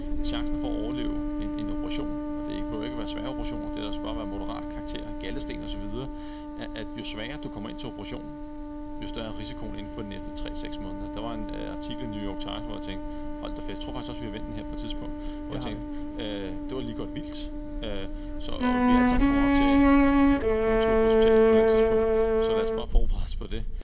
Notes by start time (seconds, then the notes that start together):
0.00 D4
18.59 B3
19.19 C#4
20.42 A3